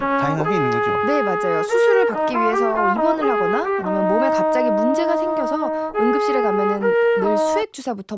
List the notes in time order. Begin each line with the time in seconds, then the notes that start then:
0.00 C#4
0.44 G#4
1.69 A#4
2.14 D#4
2.34 F4
2.52 G4
2.76 F4
2.96 D#4
3.21 G#4
3.64 G4
3.84 D#4
5.93 G#4
6.81 A#4
7.23 D#4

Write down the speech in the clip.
다양하게 있는 거죠. 네, 맞아요. 수술을 받기 위해서 입원을 하거나 아니면 몸에 갑자기 문제가 생겨서 응급실에 가면은 늘 수액 주사부터